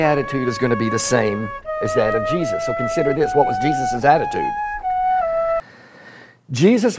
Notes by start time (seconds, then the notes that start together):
0.01 C#5
1.64 D#5
2.37 E5
3.18 F#5
4.00 G#5
4.81 F#5
5.20 E5